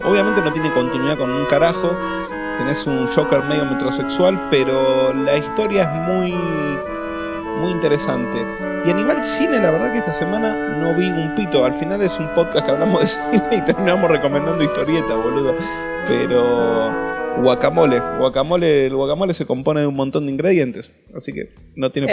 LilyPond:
<<
  \new Staff \with { instrumentName = "flute" } { \time 4/4 \tempo 4 = 105 b'4. cis''8 dis''4 cis''4 | b'4 ais'4 gis'2~ | gis'4 a'4 e''4 d''4~ | d''4 cis''2 d''4 |
e''4 fis''2.~ | fis''4 e''2 fis''4 | e''4 d''4 cis''4 b'4 | cis''8 b'8 a'4 b'4 gis'4 | }
  \new Staff \with { instrumentName = "oboe" } { \time 4/4 fis'4 gis'8 ais'8 b'4 ais'4 | gis'4 fis'2 e'4~ | e'2. a'4 | b'4 a'2.~ |
a'1~ | a'4 b'4 a'2 | gis'4 a'8 b'8 cis''8 a'8 gis'4~ | gis'4 fis'2 e'4 | }
  \new Staff \with { instrumentName = "clarinet" } { \time 4/4 dis'4 e'4 fis'4. e'8 | dis'4 cis'2.~ | cis'2 b4 fis'4 | e'2. d'4~ |
d'8 cis'8 d'2.~ | d'2 cis'4 d'8 cis'8 | b4 fis'4 e'2 | cis'2 b2 | }
  \new Staff \with { instrumentName = "bassoon" } { \time 4/4 b4 e4 b4 fis4 | gis4 ais8 b8 cis'2 | b4 a4 gis4 fis4 | gis4 a4 g4 fis8 d8 |
a4 d2. | d'4 gis4 a4 d4 | e4 fis8 gis8 a4 e4 | f4 fis8 e8 dis4 e4 | }
>>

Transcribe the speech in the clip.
Obviamente no tiene continuidad con un carajo. Tenés un Joker medio metrosexual, pero la historia es muy, muy interesante. Y a nivel cine, la verdad que esta semana no vi un pito. Al final es un podcast que hablamos de cine y terminamos recomendando historieta, boludo. Pero guacamole, guacamole, el guacamole se compone de un montón de ingredientes, así que no tiene